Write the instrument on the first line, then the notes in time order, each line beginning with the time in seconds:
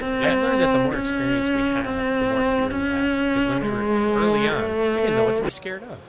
cello
0.00 C4
0.94 C#4
1.84 C4
2.71 C#4
3.61 G#3
4.51 A3